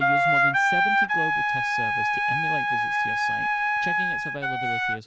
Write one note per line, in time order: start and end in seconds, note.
0.00 0.53 F5
0.53 1.08 G5
1.08 4.41 G#5
4.41 4.97 F#5